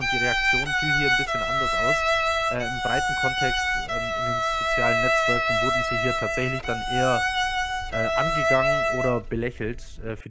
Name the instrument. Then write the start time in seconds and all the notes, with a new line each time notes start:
violin
0.00 G5
0.65 F#5
1.27 E5
2.59 F#5
3.88 E5
6.63 F#5
7.91 E5